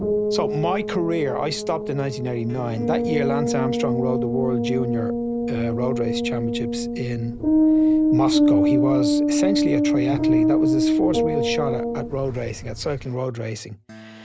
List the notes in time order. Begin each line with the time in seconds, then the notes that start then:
0.00 G#3
2.76 A#3
7.42 D#4
8.32 D4
10.17 D#4
11.13 A#3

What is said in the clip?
So, my career, I stopped in 1989. That year, Lance Armstrong rode the World Junior uh, Road Race Championships in Moscow. He was essentially a triathlete. That was his first real shot at, at road racing, at cycling road racing.